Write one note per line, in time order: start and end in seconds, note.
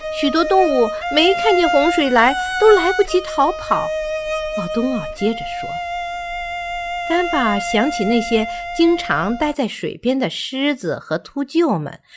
0.00 1.00 D#5
1.00 2.03 F5
2.03 3.07 F#5
3.08 5.14 D#5
5.17 9.55 F5